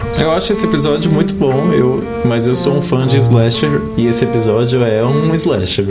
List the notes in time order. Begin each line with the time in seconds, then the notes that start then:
0.00 A#3
0.50 A3
1.00 G3
1.52 A3
2.02 A#3
2.52 F3
3.04 A#2
3.52 A3
4.01 A#3
5.02 A3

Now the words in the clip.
eu acho esse episódio muito bom. Eu, mas eu sou um fã de slasher e esse episódio é um slasher.